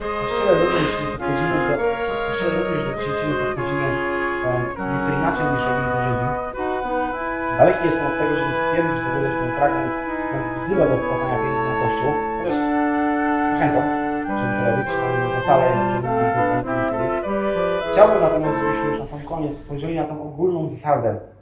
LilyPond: <<
  \new Staff \with { instrumentName = "flute" } { \time 4/4 \tempo 4 = 101 dis''2 f''2 | dis''2 cis''2 | ais'4 dis''2 fis''4 | gis''1~ |
gis''2. a''4~ | a''4 fis''2. | g''2 a''4 f''4 | e''4 d''4 e''4 c''4 | }
  \new Staff \with { instrumentName = "oboe" } { \time 4/4 c''2 gis'4 cis''4~ | cis''4 c''4 gis'2 | fis'2. b'4~ | b'1~ |
b'2 cis''2~ | cis''4 a'2. | b'4 c''2 a'4 | g'8 a'8 b'2 a'4 | }
  \new Staff \with { instrumentName = "clarinet" } { \time 4/4 gis'2 f'4 ais'4~ | ais'4 gis'8 fis'8 f'2 | cis'4 b2 fis'8 dis'8 | e'1~ |
e'1~ | e'4 d'2.~ | d'4 g'4 f'4 c'8 d'8 | e'8 f'8 g'4 gis'4 e'4 | }
  \new Staff \with { instrumentName = "bassoon" } { \time 4/4 gis8 ais8 c'8 gis8 cis'8 c'8 ais8 gis8 | fis4 gis4 cis2 | fis4 b2 dis'8 b8 | e'2 e2 |
e'4 dis'4 cis'8 b8 a4~ | a4 d'2 d4 | g4 e4 f8 g8 a8 b8 | c'4 g8 f8 e4 a4 | }
>>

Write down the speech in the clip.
W kościele również nie podchodzimy do, w kościele również do dziesięciny podchodzimy e, nieco inaczej niż robili to Żydzi. Daleki jestem od tego, żeby stwierdzić w ogóle, że ten fragment nas wzywa do wpłacania pieniędzy na kościół, chociaż zachęcam, żeby to robić. Mamy nową salę i dużo różnych wyzwań finansowych. Chciałbym natomiast, żebyśmy już na sam koniec spojrzeli na tą ogólną zasadę,